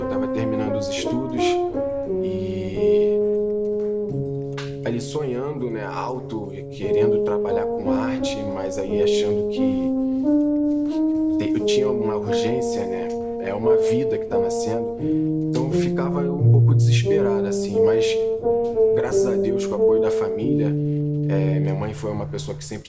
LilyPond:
\new Staff \with { instrumentName = "tuba" } { \time 4/4 \tempo 4 = 88 c'4 cis'8 dis'8 f'8 cis'8 fis4 | gis2 cis2~ | cis2 gis4 ais8 c'8 | cis'4 gis4 c'4 d'4 |
dis'4 gis4 ais2 | a4 ais4 dis4 f4 | ais,4 g4 a4 ais8 a8 | g4 a4 d2 | }